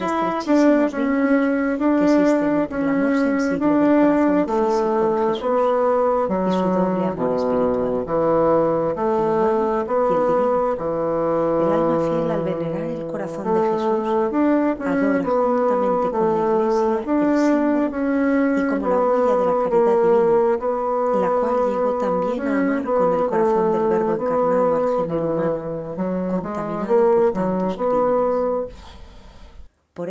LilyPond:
\new Staff \with { instrumentName = "bassoon" } { \time 4/4 \tempo 4 = 67 e'8 d'8 cis'4 d'4 cis'4 | d'4 a4 b4 fis4 | b,4 e4 a4 b4 | e2. a4 |
d'8 cis'8 b4 a4 d'4 | cis'4 b4 ais4 b4~ | b4 cis'8 b8 a4 b4 | e4 fis8 gis8 ais8 fis8 b4 | }